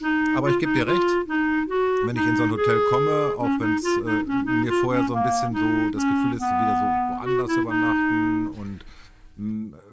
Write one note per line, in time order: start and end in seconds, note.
0.00 0.42 D#4
0.42 0.61 F4
0.61 0.82 D#4
0.84 1.26 F4
1.26 1.67 D#4
1.67 2.09 F#4
2.14 2.54 D#4
2.54 3.38 G#4
3.38 3.58 C#4
3.58 3.80 D#4
3.81 4.03 F4
4.03 4.24 D#4
4.25 4.43 C#4
4.43 4.65 D#4
4.67 4.88 F4
4.88 5.09 C#4
5.11 5.50 A#3
5.50 5.92 D#4
5.92 6.35 C#4
6.38 7.22 B3
7.22 7.44 F#4
7.45 7.66 E4
7.67 8.52 D#4